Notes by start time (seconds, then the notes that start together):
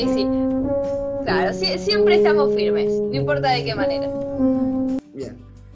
0.00 C4
0.63 C#4
1.28 F#3
1.89 G#3
3.12 C#3
3.77 C#4
4.37 C4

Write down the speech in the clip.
Sí, sí. Claro, sí- siempre estamos firmes, no importa de qué manera. Bien.